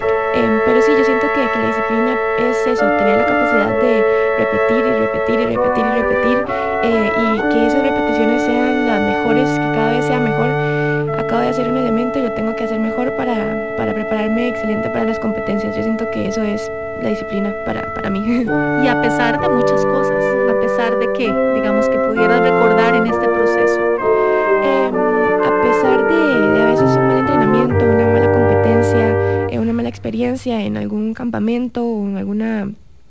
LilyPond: <<
  \new Staff \with { instrumentName = "trumpet" } { \time 4/4 \tempo 4 = 65 e''2. f''4 | e''2 d''4 e''4 | fis''1 | e''1~ |
e''1 | fis''4 d''2 e''4 | f''4 d''4 c''4 d''8 c''8 | ais'4 a'4 g'2 | }
  \new Staff \with { instrumentName = "horn" } { \time 4/4 cis''2. d''4 | cis''2 b'4 a'4~ | a'1~ | a'1~ |
a'1~ | a'4 b'2 c''4 | a'4 f'4 fis'8 g'8 a'4~ | a'8 g'4 fis'8 d'2 | }
  \new Staff \with { instrumentName = "trombone" } { \time 4/4 a'1~ | a'2 fis'8 g'8 fis'8 e'8 | d'1 | cis'1~ |
cis'1 | d'2 g'2 | c'4 ais4 dis'4 d'4~ | d'8 dis'4 d'16 c'16 ais2 | }
  \new Staff \with { instrumentName = "tuba" } { \time 4/4 a2. d'16 a16 d'8 | a2 b4 cis'4 | d'2 d2 | a1~ |
a1 | d4 g2 c'4 | f4 ais4 a8 g8 fis4 | g8 dis8 c8 d8 g,2 | }
>>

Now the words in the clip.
Em, pero sí, yo siento que, la disciplina es eso, tener la capacidad de repetir y repetir y repetir y repetir eh, y que esas repeticiones sean las mejores, que cada vez sea mejor. Acabo de hacer un elemento y lo tengo que hacer mejor para, prepararme excelente para las competencias. Yo siento que eso es la disciplina para, para mí. Y a pesar de muchas cosas, a pesar de qué, digamos, que pudieras recordar en este proceso. Em, a pesar de, a veces un mal entrenamiento, una mala competencia, eh, una mala experiencia en algún campamento o en algún